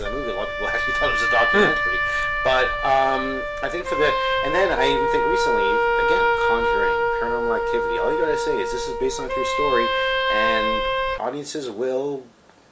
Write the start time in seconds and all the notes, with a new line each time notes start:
0.04 D5
3.84 C5
4.76 A#4
9.28 C5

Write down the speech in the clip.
of that movie, a lot of people actually thought it was a documentary. But um, I think for the, and then I even think recently, again, Conjuring, Paranormal Activity. All you gotta say is this is based on a true story, and audiences will